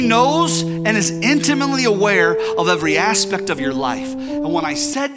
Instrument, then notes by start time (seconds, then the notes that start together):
tuba
0.00 E3
2.10 A3
2.81 G3
3.56 C4
4.27 D4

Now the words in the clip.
knows and is intimately aware of every aspect of your life. And when I said